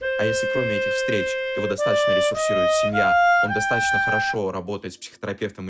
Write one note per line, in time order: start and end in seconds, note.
0.01 1.76 C5
1.77 2.33 D5
2.33 2.92 D#5
2.92 3.48 F5
3.48 4.35 G5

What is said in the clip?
А если кроме этих встреч его достаточно ресурсирует семья, он достаточно хорошо работает с психотерапевтом